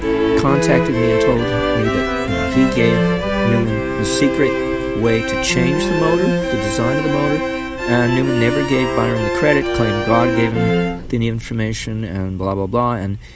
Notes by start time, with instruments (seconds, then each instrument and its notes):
0.00 cello A2, viola C#4, violin E4 A4
0.43 cello E3, viola E4, violin G#4 B4
0.91 cello A3, violin A4 C5
1.36 cello B3, viola D4, violin G4 D5
1.83 viola C4, cello C4, violin E5
2.05 cello B3
2.28 cello A3, violin C5 F5
2.51 cello G3, violin E5
2.74 cello F3, viola A4, violin D5
3.19 cello G3, viola G4, violin B4
3.44 viola F4
3.65 cello C3, viola E4, violin G4 C5
5.02 cello C4, violin C5 G5
5.47 cello F3, viola F4, violin A5
5.73 cello G3
5.96 cello A3
6.20 cello F3
6.39 cello C4, viola E4, violin G5
7.77 cello F4, viola F4, violin A5
8.04 cello E4
8.22 cello D4, violin D5 A#5
8.70 cello E4, viola G4, violin C5
9.15 viola F4, cello F4, violin A5
9.60 cello A#3, violin D5 G5
10.06 cello C4, viola E4, violin C5
10.32 violin A#4
10.52 cello F3, viola C4, violin A4 F5